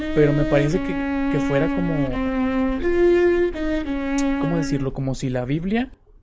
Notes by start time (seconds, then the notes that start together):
0.00 D#4
0.71 C#4
2.11 C4
2.81 F4
3.54 D#4
3.84 C#4